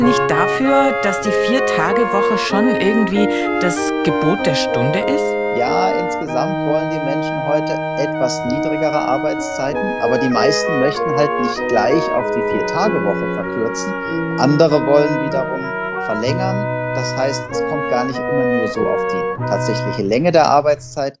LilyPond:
<<
  \new Staff \with { instrumentName = "trumpet" } { \time 4/4 \tempo 4 = 96 cis''8 dis''8 f''4 dis''4 cis''4 | dis''4 f''4 g''2 | f''2 g''2~ | g''4 fis''2~ fis''8 gis''8~ |
gis''8 dis''4 cis''4 dis''8 cis''8 b'8~ | b'4. ais'2 b'8~ | b'8 ais'4. b'2 | cis''4 dis''4 cis''4 b'4 | }
  \new Staff \with { instrumentName = "horn" } { \time 4/4 gis'4 cis''4 c''4 ais'4 | gis'8 g'8 f'4 ais'4 c''4~ | c''4 ais'2.~ | ais'2.~ ais'8 gis'8 |
ais'8 b'4 ais'8 gis'8 fis'4 gis'8~ | gis'4. fis'2~ fis'8~ | fis'1~ | fis'1 | }
  \new Staff \with { instrumentName = "trombone" } { \time 4/4 f'8 fis'8 gis'4. fis'8 f'4 | dis'4 ais'8 gis'8 g'8 f'8 dis'4~ | dis'4 d'4 dis'2~ | dis'1~ |
dis'8 gis'8 fis'8 f'4 dis'4.~ | dis'8 cis'2. dis'8~ | dis'4 e'8 fis'16 e'16 dis'2 | cis'4 b4 ais4 dis'4 | }
  \new Staff \with { instrumentName = "tuba" } { \time 4/4 cis4 cis'4 gis4 ais4 | c'4 d'4 dis'8 d'8 c'8 ais8 | gis4 ais4 dis2~ | dis4. dis'4. cis'8 b8 |
ais8 gis4 ais4 b8 ais8 gis8 | fis8 f4 fis4 e4 dis8~ | dis8 fis4. b,2 | ais4 b4 fis4 b,4 | }
>>